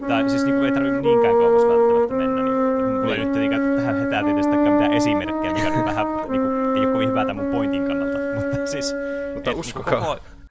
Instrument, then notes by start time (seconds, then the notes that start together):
bassoon
0.00 C#4
1.02 A#3
2.08 C4
3.15 C#4
4.19 D4
5.23 D#4
6.27 C4
7.34 C#4